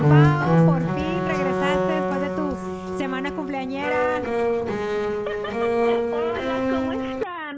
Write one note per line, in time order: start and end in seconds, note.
0.00 0.42 D3
0.45 0.86 E3
0.86 3.82 F#3
3.82 4.24 B3
4.25 4.67 A#3
4.68 5.52 G#3
5.52 6.36 A#3
6.38 7.22 C4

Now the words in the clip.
Pau, por fin regresaste después de tu semana cumpleañera. Hola, ¿cómo están?